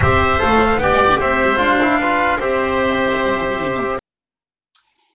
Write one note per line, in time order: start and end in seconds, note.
0.00 0.38 C4
0.00 0.39 G4
0.00 0.80 C5
0.00 0.41 E5
0.39 0.76 A3
0.39 0.79 A4
0.39 0.79 F5
0.76 1.16 B3
0.76 1.56 G4
0.76 1.19 D5
0.76 1.19 G5
1.19 1.58 C4
1.19 1.99 C5
1.19 1.60 E5
1.56 2.38 D4
1.56 1.76 F4
1.56 2.40 F5
1.81 2.01 E4
1.99 2.40 F4
1.99 2.39 B4
2.39 3.99 C4
2.39 3.99 G4
2.39 3.99 C5
2.39 3.99 E5